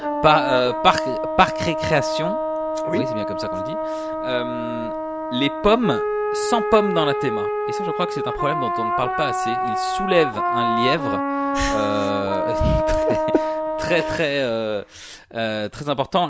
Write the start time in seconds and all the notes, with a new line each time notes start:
0.00 D4
0.66 D#4
5.82 G#4
8.38 F4
9.04 F#4
10.35 F4
10.96 C#4
12.28 D#4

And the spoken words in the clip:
pas euh, parc parc récréation. Oui. Oui, c'est bien comme ça qu'on le dit. Euh, les pommes sans pommes dans la théma. Et ça, je crois que c'est un problème dont on ne parle pas assez. Il soulève un lièvre euh, très très euh, euh, très important.